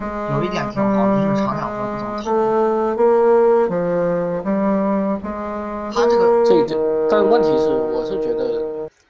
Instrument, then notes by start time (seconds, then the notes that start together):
bassoon
0.00 G#3
0.75 G3
1.50 G#3
2.24 A3
2.96 A#3
3.68 F3
4.43 G3
5.23 G#3
5.94 A#3
6.67 D#3